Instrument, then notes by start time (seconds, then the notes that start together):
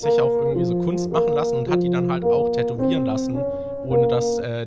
tuba
0.03 A#3
0.54 F3
1.12 A#3
1.67 F3
2.22 A#3
2.79 C4
3.34 C#4
3.90 A#3